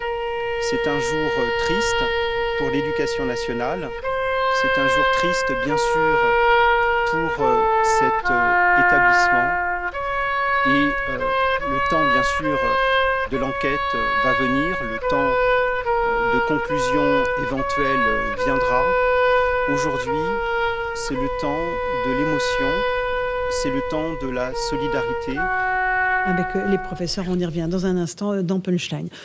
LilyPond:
\new Staff \with { instrumentName = "oboe" } { \time 4/4 \tempo 4 = 71 ais'1~ | ais'8. c''2 ais'4~ ais'16~ | ais'8. a'4 f'2 cis''16~ | cis''4~ cis''16 c''8 cis''4 c''4 cis''16~ |
cis''4.~ cis''16 b'4 ais'4 b'16~ | b'8. cis''4 b'2 ais'16~ | ais'4 b'2.~ | b'4 ais'4 fis'2 | }